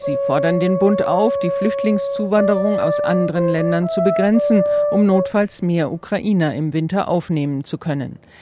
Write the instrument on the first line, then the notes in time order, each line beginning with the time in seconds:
horn
0.00 C#5
2.35 D5
3.34 C5
3.57 D5
3.82 E5
4.33 D5
5.07 C#5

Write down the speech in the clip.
Sie fordern den Bund Bund auf, die Flüchtlingszuwanderung aus anderen Ländern zu begrenzen, um notfalls mehr Ukrainer im Winter aufnehmen zu können.